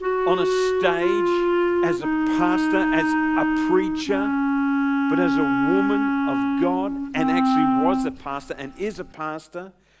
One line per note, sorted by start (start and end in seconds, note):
0.00 0.98 F#4
0.98 1.99 F4
1.99 4.02 D#4
4.05 7.10 C#4
7.11 8.13 C4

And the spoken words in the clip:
on a stage as a pastor, as a preacher, but as a woman of God and actually was a pastor and is a pastor